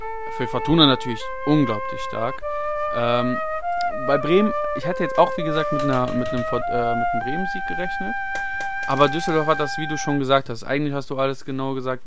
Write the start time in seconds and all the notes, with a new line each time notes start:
0.00 A4
1.19 C5
2.41 D5
3.00 D#5
3.61 F5
3.91 D#5
4.20 D5
4.81 C5
5.38 D5
6.03 D#5
6.61 F5
7.20 G5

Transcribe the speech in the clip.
Für Fortuna natürlich unglaublich stark. Ähm, bei Bremen, ich hatte jetzt auch, wie gesagt, mit, einer, mit einem, äh, mit einem Bremen-Sieg gerechnet. Aber Düsseldorf hat das, wie du schon gesagt hast, eigentlich hast du alles genau gesagt,